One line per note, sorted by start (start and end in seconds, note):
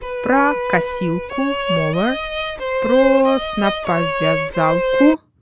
0.01 1.29 B4
1.29 1.93 C#5
1.93 2.58 D#5
2.59 3.23 C5
3.24 3.84 D#5
3.84 4.49 C#5
4.53 5.14 C5